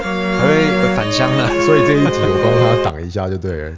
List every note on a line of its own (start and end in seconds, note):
0.00 1.00 F#3
0.00 0.99 A#3
0.00 1.96 C#5
0.00 0.97 F5
0.99 2.90 G#3
0.99 1.47 D#4
0.99 1.47 D#5
1.47 1.95 F4
1.47 1.94 C#5
1.94 2.90 F#4
1.94 2.90 C5
1.94 2.90 D#5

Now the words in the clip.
凯瑞返乡了，所以这一集我帮他挡一下就对了。